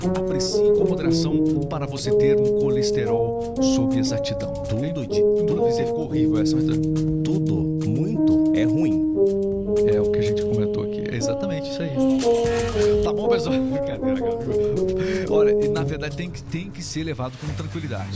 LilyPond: \new Staff \with { instrumentName = "tuba" } { \time 4/4 \tempo 4 = 118 fis4 gis8 fis8 e8 dis8 cis4 | gis2 ais4 c'4 | cis'2 gis4 ais4 | dis1 |
dis'2 g4 gis4~ | gis2 cis'4. c'8 | ais4 gis4 ais8 c'8 cis'8 c'8 | ais8 gis8 fis4 gis4 cis4 | }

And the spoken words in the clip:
Aprecie com moderação para você ter um colesterol sob exatidão. Tudo de. Improvisei, Tudo, ficou horrível essa. mas tudo, muito é ruim. É o que a gente comentou aqui. É exatamente isso aí. Tá bom, pessoal? Brincadeira, cara. Olha, na verdade tem que, tem que ser levado com tranquilidade.